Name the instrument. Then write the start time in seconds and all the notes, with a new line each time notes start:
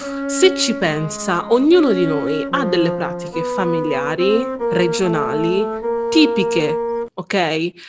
bassoon
0.00 C#4
0.83 G#3
1.69 C#4
2.50 F3
3.31 B3
4.17 C4
4.58 A#3
5.02 A3
5.81 A#3